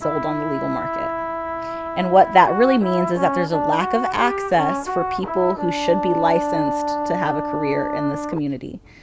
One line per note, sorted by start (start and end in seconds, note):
0.00 2.45 E4
2.45 2.80 F#4
2.81 3.15 E4
3.15 3.49 C#4
3.49 3.81 D4
3.81 4.15 F#4
4.18 4.53 G4
4.56 4.86 C#4
4.86 5.21 F#4
5.26 5.57 E4
5.57 8.36 D4